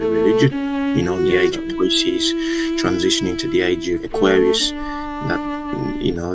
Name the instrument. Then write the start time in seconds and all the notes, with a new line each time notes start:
viola
0.00 A3
0.51 C#4
1.04 F#4
1.52 E4
4.12 A3
4.60 D4